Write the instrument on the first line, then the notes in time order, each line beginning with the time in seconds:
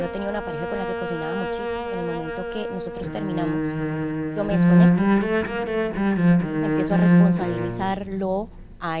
cello
0.00 A#3
3.04 D#3
4.50 F3
4.97 G3
5.21 A3
5.46 A#3
5.66 A3
5.96 G3
6.16 F3
6.42 D#3
6.89 F3
7.39 A#2